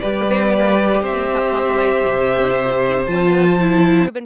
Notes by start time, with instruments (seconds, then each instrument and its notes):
0.00 cello G3, viola G4, violin B4 D5
1.02 cello C4, violin C5 E5
2.05 cello C3
3.06 cello F3, viola F4, violin A5
3.60 viola E4